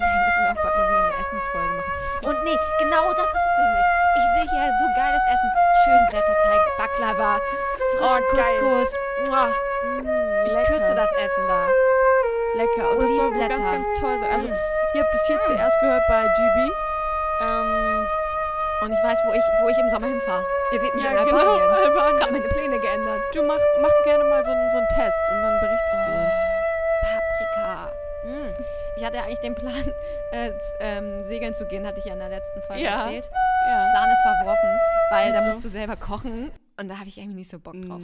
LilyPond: \new Staff \with { instrumentName = "flute" } { \time 4/4 \tempo 4 = 54 f''8 dis''8 cis''4 dis''4 f''4 | fis''4 f''8 dis''8 cis''4 c''4 | cis''4 dis''4 cis''8 c''8 ais'4 | gis'4 dis''4 e''4 dis''4~ |
dis''4 e''4 cis''4 d''4 | cis''4 d''4 e''2~ | e''4 d''2.~ | d''2 fis''4 e''4 | }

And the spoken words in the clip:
Vielleicht müssen wir auch bald mal wieder eine Essensfolge machen. Und nee, genau das ist es nämlich. Ich sehe hier so geiles Essen. Schön Blätterteig, Baklava, frischen Oh. Couscous. Mm, Ich küsse das Essen da. Lecker. Und das soll wohl ganz, ganz toll sein. Also, Mm. ihr habt es hier zuerst gehört bei GB. Ähm, Und ich weiß, wo ich, wo ich im Sommer hinfahre. Ihr seht mich ja, in genau, Albanien. Albanien. Ich habe meine Pläne geändert. Du mach, mach gerne mal so, einen- so einen Test und dann berichtest du uns. Paprika. Mm. Ich hatte ja eigentlich den Plan, äh, ähm, segeln zu gehen, hatte ich ja in der letzten Folge Ja. erzählt. Ja. Plan ist verworfen, weil da Wieso? musst du selber kochen und da habe ich irgendwie nicht so Bock drauf.